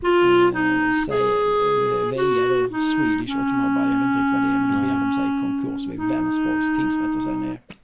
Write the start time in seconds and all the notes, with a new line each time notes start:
0.02 F4
0.52 D#4
1.08 G#4
2.14 F#4
2.69 D#4
3.26 C#4
5.95 D#4